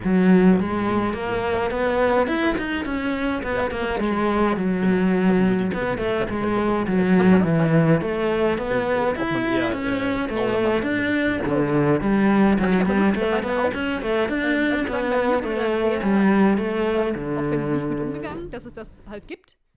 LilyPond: \new Staff \with { instrumentName = "cello" } { \time 4/4 \tempo 4 = 105 fis4 gis4 ais4 b4 | e'8 dis'8 cis'4 b8 ais8 gis4 | fis2 b8 a8 gis4 | fis4 e4 a4 b4 |
e'4 cis'4 a4 d'4 | d4 g4 fis8 g8 a8 b8 | cis'8 a8 d'4 b4 a4 | g4 a4 d2 | }